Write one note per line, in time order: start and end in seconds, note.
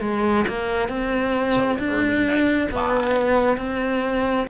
0.00 0.45 G#3
0.47 0.88 A#3
0.88 1.77 C4
1.78 2.68 D4
2.71 3.57 B3
3.57 4.47 C4